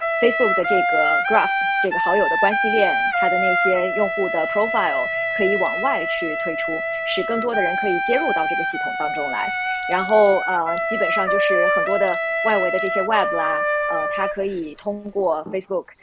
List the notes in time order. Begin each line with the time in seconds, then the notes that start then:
0.00 E5
0.63 F5
1.24 G5
1.90 A5
2.51 G5
3.12 F5
3.74 E5
7.51 G5
8.73 F#5
10.65 E5
11.26 D5
11.85 E5
13.12 D5